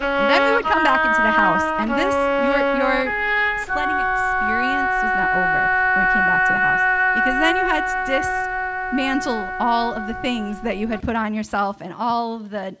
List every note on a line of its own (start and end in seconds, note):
0.00 0.60 C#4
0.63 1.86 D#4
1.86 3.04 C#4
3.04 3.66 G#4
3.67 11.00 F#4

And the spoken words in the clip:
And then we would come back into the house, and this, your, your sledding experience was not over when we came back to the house because then you had to dismantle all of the things that you had put on yourself and all of the